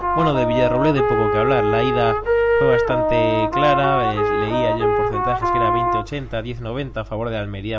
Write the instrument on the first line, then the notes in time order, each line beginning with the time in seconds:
trombone
0.00 F4
0.32 D#4
0.95 G#4
2.25 A#4
2.88 D#4
3.51 F4
3.82 F#4
4.16 G#4
4.49 D#4
4.80 G#4
5.12 F#4
5.41 F4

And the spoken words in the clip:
Bueno, de Villarrobledo hay poco que hablar. La ida fue bastante clara. leía yo en porcentajes que era 20-80, 10-90 a favor de Almería.